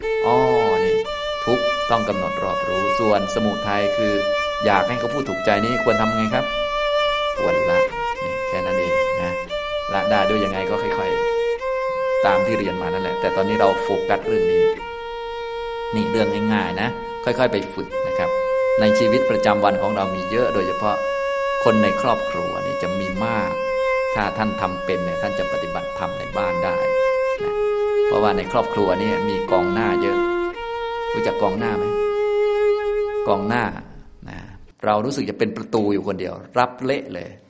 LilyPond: \new Staff \with { instrumentName = "violin" } { \time 4/4 \tempo 4 = 57 a'4 d''4 cis''4 d''4~ | d''4 e''4 d''4 c''8 ais'16 c''16~ | c''4 d''4 ais'4 c''4 | ais'4. a'8 ais'2~ |
ais'4 c''2 cis''4~ | cis''2 c''4 cis''4~ | cis''4 c''4 gis'4 ais'4 | f'4 ais'4 gis'2 | }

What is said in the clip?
อ๋อนี่ทุกต้องกำหนดรอบรู้ ส่วนสมุทัยคืออยากให้เขาพูดถูกใจนี้ควรทำไงครับควรละนี่แค่นั้นเองนะละได้ด้วยยังไงก็ค่อยๆ ตามที่เรียนมานั่นแหละ แต่ตอนนี้เราโฟกัสเรื่องนี้นี่เรื่องง่าย ๆ นะค่อย ๆ ไปฝึกนะครับในชีวิตประจำวันของเรามีเยอะ โดยเฉพาะคนในครอบครัวนี่จะมีมากถ้าท่านทำเป็นเนี่ยท่านจะปฏิบัติธรรมในบ้านได้นะเพราะว่าในครอบครัวนี่มีกองหน้าเยอะรู้จักกองหน้าไหมกองหน้านะเรารู้สึกจะเป็นประตูอยู่คนเดียว รับเละเลย